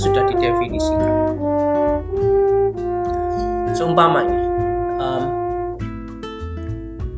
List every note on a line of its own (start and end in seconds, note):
0.01 0.33 G4
0.33 0.67 F4
0.70 1.36 D#4
1.36 2.04 D4
2.08 2.73 G4
2.73 5.80 F4